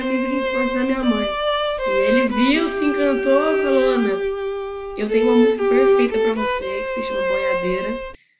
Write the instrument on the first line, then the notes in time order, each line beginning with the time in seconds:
violin
0.00 C5
1.02 D5
1.78 C5
2.30 B4
2.53 G4
5.08 A4
5.58 G4
6.10 A4
6.36 B4
6.61 C5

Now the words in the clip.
amigo de infância da minha mãe. E ele viu, se encantou, falou: Ana, eu tenho uma música perfeita pra você, que se chama Boiadeira.